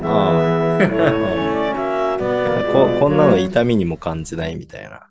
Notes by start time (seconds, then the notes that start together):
0.00 E3 B3 G#4 E5
0.86 A2 A3 E4 C#5
1.29 A3 C#4
1.52 D5
1.71 A#3 F#4 E5
2.18 B3 D5
2.41 A#3
2.61 B2 G#3 F4
3.05 F#3 A#3 F#4 C#5